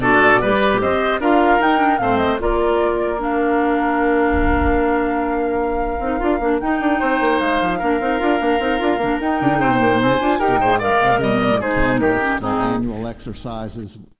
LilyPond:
<<
  \new Staff \with { instrumentName = "flute" } { \time 4/4 \tempo 4 = 150 d''2 dis''4 f''4 | g''4 f''8 dis''8 d''2 | f''1~ | f''1~ |
f''8 g''2 f''4.~ | f''2. g''4~ | g''4 gis''4 g''4 f''4 | dis''8 d''8 c''4 ais'4 gis'4 | }
  \new Staff \with { instrumentName = "oboe" } { \time 4/4 a'4 b'4 c''4 ais'4~ | ais'4 c''4 ais'2~ | ais'1~ | ais'1~ |
ais'4. c''2 ais'8~ | ais'1 | c''2 ais'8 c''8 d''4 | dis''4 gis'4 g'4 dis'4 | }
  \new Staff \with { instrumentName = "clarinet" } { \time 4/4 fis'4 g'2 f'4 | dis'8 d'8 c'4 f'2 | d'1~ | d'2. dis'8 f'8 |
d'8 dis'2. d'8 | dis'8 f'8 d'8 dis'8 f'8 d'8 dis'4~ | dis'4. f'8 g'8 gis'8 ais'4~ | ais'4 dis'4. cis'8 c'4 | }
  \new Staff \with { instrumentName = "bassoon" } { \time 4/4 d'4 g4 c'4 d'4 | dis'4 a4 ais2~ | ais1~ | ais2. c'8 d'8 |
ais8 dis'8 d'8 c'8 ais8 gis8 f8 ais8 | c'8 d'8 ais8 c'8 d'8 ais8 dis'8 d'8 | c'8 ais8 c'8 d'8 dis'4 gis4 | g4 gis4 dis4 gis,4 | }
>>